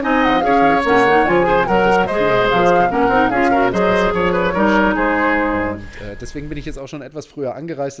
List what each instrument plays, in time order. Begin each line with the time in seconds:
0.00 bassoon C4, clarinet D#4, oboe D#5, flute G#5
0.23 flute F#5
0.40 bassoon C#4, clarinet G#4, oboe C#5, flute F5
0.84 bassoon A#3, clarinet C#4, flute F#5
1.07 clarinet D#4
1.26 bassoon F3, clarinet F4, flute G#5
1.42 clarinet G#4, oboe C5
1.67 bassoon F#3, oboe A#4, clarinet A#4, flute F#5
2.06 bassoon G#3, clarinet G#4, oboe C5, flute D#5
2.50 bassoon F3, flute F5
2.89 bassoon A#3, clarinet C#4, oboe A#4, flute F#5
3.08 bassoon C4, clarinet D#4
3.29 bassoon C#4, clarinet F4, oboe G#4, flute F5
3.50 clarinet F#4, oboe A#4
3.71 bassoon F#3, clarinet G#4, oboe C5, flute D#5
4.13 bassoon F3, oboe C#5, flute C#5
4.32 oboe B4
4.54 bassoon G3, clarinet D#4, oboe A#4
4.94 bassoon G#3, oboe G#4, flute C5